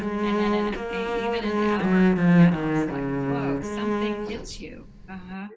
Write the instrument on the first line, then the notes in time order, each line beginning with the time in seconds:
cello
0.00 G#3
0.75 A#3
1.43 G#3
1.81 F#3
2.17 F3
2.52 D#3
2.89 C#3
3.61 G#3